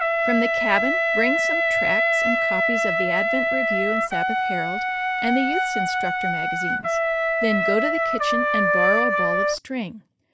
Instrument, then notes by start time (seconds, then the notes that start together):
trumpet
0.00 E5
4.10 F#5
6.83 E5
8.18 D5